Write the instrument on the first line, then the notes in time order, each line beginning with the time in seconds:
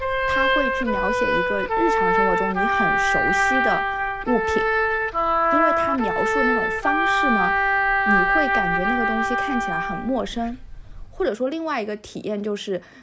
oboe
0.00 C5
0.85 B4
1.68 A4
2.54 G4
4.25 A4
5.12 E4
5.99 A4
6.82 G4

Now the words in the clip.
他会去描写一个日常生活中你很熟悉的物品，因为他描述的那种方式呢，你会感觉那个东西看起来很陌生，或者说另外一个体验就是，